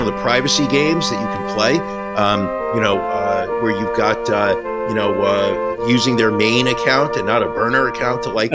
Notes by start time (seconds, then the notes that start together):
0.00 G3 G4 B4 D5
2.29 C4 C5 D#5
2.58 A#3
2.86 A3 F4 F5
3.45 A#3 A#4 D5
4.62 A3 C5
5.75 A#3 A#4 D5